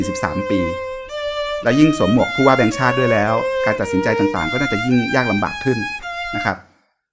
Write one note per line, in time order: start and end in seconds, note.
0.00 1.08 C5
1.08 1.63 D5
1.66 2.18 D#5
2.18 2.70 F5
2.70 3.25 C#5
3.25 3.80 C5
3.82 4.36 A#4
4.36 4.90 F5
4.90 5.44 G5
5.45 6.00 G#5
6.02 6.52 F5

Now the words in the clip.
43 ปี แล้วยิ่งสวมหมวกผู้ว่าแบงค์ชาติด้วยแล้วการตัดสินใจต่างๆ ก็น่าจะยิ่งยากลำบากขึ้นนะครับ